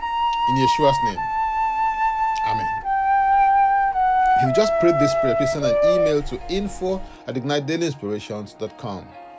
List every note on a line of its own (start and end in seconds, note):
0.00 1.11 A#5
1.15 2.82 A5
2.83 3.92 G5
3.92 4.45 F#5
4.45 5.56 E5
5.60 6.15 D5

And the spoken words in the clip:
In Yeshua's name. Amen. If you just prayed this prayer, please send an email to info at ignitedailyinspirations.com.